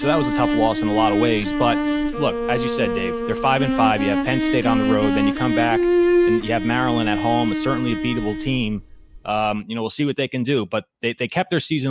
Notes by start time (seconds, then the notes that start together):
0.00 D4
0.70 D#4
1.43 D4
2.13 A#3
3.56 C4
3.95 C#4
4.25 D#4
4.62 C4
4.98 C#4
5.35 D#4
5.69 F4
6.42 D#4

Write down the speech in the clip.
So that was a tough loss in a lot of ways, but look, as you said, Dave, they're five and five. You have Penn State on the road, then you come back and you have Maryland at home. It's certainly a beatable team. Um, you know, we'll see what they can do, but they, they kept their season